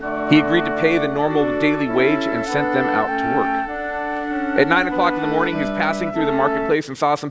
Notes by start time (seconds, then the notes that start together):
0.00 D3 A3 F#4 D5
1.19 F#4 A4
1.26 D4
1.85 C#4 E4 E5
2.45 B3 D4 F#5
3.04 A3 C#4 G5
3.66 D4 F#5
4.30 C#4
4.89 B3 B4
5.20 A3
5.50 G3 E5
6.12 A3 C#4 A4